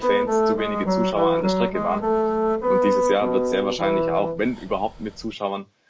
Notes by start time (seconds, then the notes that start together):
0.00 B3
0.25 A3
0.56 G#3
0.85 F#3
1.14 E3
1.42 F#3
1.72 G#3
2.00 A3
2.60 B3
3.17 B2
3.77 E3